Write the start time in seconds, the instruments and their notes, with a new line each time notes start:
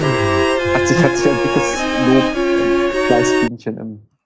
0.00 cello E4, viola G4, violin C5 A#5
0.56 cello F4, viola F4, violin G#5
1.14 cello A#3, violin C#5
1.74 cello C4, viola D#4, violin D#5
2.32 cello C#4, viola F4, violin C#5
2.91 cello D#4, viola F#4, violin A#5